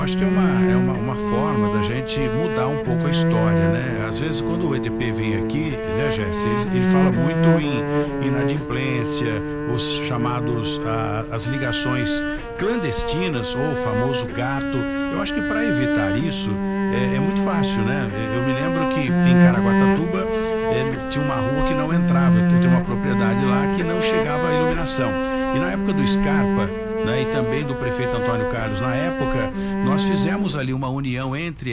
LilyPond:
\new Staff \with { instrumentName = "cello" } { \time 4/4 \tempo 4 = 63 fis4 gis4 a4 e4 | a,2 a8 gis8 fis8 e8 | d8 cis8 d2. | d'4 ais4 b4 cis'4 |
d'4 g2 c'4 | f8 g8 a4 c'4 f4 | g4 a8 b8 c'4 g4 | a4 b4 c'4 g4 | }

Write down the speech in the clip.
acho que é uma, é uma, uma forma da gente mudar um pouco a história, né? Às vezes quando o EDP vem aqui, né, Jesse, ele, ele fala muito em inadimplência, os chamados ah, as ligações clandestinas ou o famoso gato. Eu acho que para evitar isso é, é, muito fácil, né? Eu me lembro que em Caraguatatuba é, tinha uma rua que não entrava. Eu tenho uma propriedade lá que não chegava a iluminação. E na época do Scarpa, né, e também do prefeito Antônio Carlos. Na época, nós fizemos ali uma união entre